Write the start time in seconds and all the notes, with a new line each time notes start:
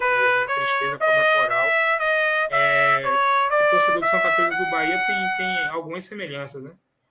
0.00 B4
0.47 C#5
1.00 D#5
1.49 E5
1.99 D#5
2.51 E5
3.03 C#5
3.50 D5
4.01 E5
4.50 F#5